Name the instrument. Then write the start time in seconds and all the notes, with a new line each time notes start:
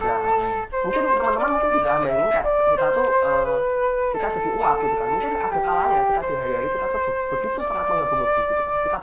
flute
0.00 A4
0.71 C5
1.37 D5
2.08 E5
2.43 D5
2.77 C5
3.45 B4
4.13 A4
5.50 G4
6.21 C5
7.58 D5